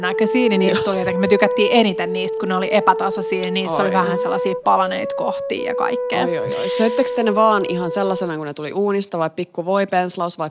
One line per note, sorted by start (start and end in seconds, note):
0.00 0.92 A4
0.92 1.85 B4
1.86 3.69 A4
3.69 4.62 B4
4.63 5.55 C#5
5.55 8.32 B4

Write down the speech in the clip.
näköisiä, niin niistä tuli jotenkin, me tykättiin eniten niistä, kun ne oli epätasaisia, niin niissä oi. oli vähän sellaisia palaneita kohtia ja kaikkea. Oi, oi, oi. Söittekö te ne vaan ihan sellaisena, kun ne tuli uunista vai pikku voi penslaus vai